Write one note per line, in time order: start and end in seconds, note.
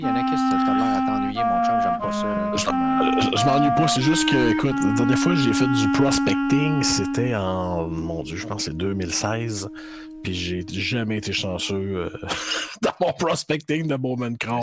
0.02 1.35 C4
1.35 1.98 A#3
1.98 2.65 G#3
2.68 3.33 C4
3.33 3.99 A#3
3.99 4.66 D#4
4.66 7.32 C#4
7.32 12.66 D#4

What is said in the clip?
Yanakis, t'as l'air à t'ennuyer, mon chum, j'aime pas ça. Là, je, euh, m'ennuie pas, c'est juste que, écoute, la dernière fois que j'ai fait du prospecting, c'était en, mon Dieu, je pense que c'est 2016. Puis j'ai jamais été chanceux euh, dans mon prospecting de Bowman Crown.